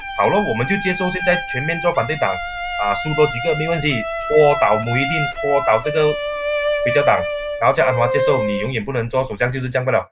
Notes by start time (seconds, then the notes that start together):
0.00 G5
1.94 F5
3.89 E5
4.85 F5
5.35 E5
5.84 D5
7.76 C5